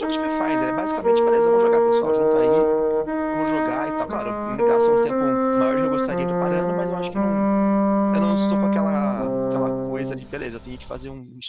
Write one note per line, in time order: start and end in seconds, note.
0.00 1.02 D#4
1.03 2.03 A#3
2.03 3.05 D#3
3.05 4.07 D#4
4.09 4.57 G#3
4.57 5.07 A#3
5.07 6.09 C4
6.09 7.11 F3
7.14 9.15 G3
9.15 10.17 C3